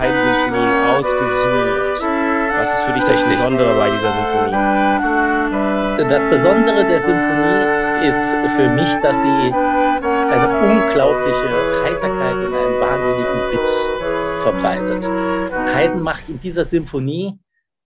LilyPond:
<<
  \new Staff \with { instrumentName = "flute" } { \time 4/4 \tempo 4 = 120 fis''2 d''2 | e''4 fis''4 g''4 e''4 | fis''4 g''4 fis''4 e''4~ | e''2 fis''2~ |
fis''4. g''8 a''4 g''4 | fis''4 e''4 dis''4 cis''4~ | cis''4 dis''2 b'4 | cis''4. b'8 cis''4 b'4 | }
  \new Staff \with { instrumentName = "oboe" } { \time 4/4 b'4 cis''4 b'2 | a'2 b'4 c''4~ | c''4 b'4 fis'4 b'4 | a'1~ |
a'2. b'4 | cis''8 d''8 cis''4 b'2 | ais'4 b'2.~ | b'2 ais'4 fis'4 | }
  \new Staff \with { instrumentName = "clarinet" } { \time 4/4 dis'4 cis'4 fis'4 g'4 | e'4 d'2 g'4 | a'4 d'2. | cis'2 d'2~ |
d'2 e'4 d'4 | cis'2 fis'4 gis'4 | fis'1 | gis'4 cis'8 dis'8 e'4 dis'4 | }
  \new Staff \with { instrumentName = "bassoon" } { \time 4/4 b4 ais4 b2 | cis'4 d'4 b4 c'4 | a4 g4 a4 g4 | a2 d2~ |
d4 d'4 cis'4 b4 | ais2 b4 e4 | fis4 b4 b,8 cis8 dis4 | e4 fis2 b,4 | }
>>